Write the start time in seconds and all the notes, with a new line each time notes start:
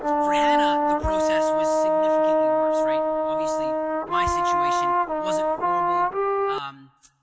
0.00 D4
1.01 D#4
4.07 F4
5.07 D#4
5.60 F4
6.11 G4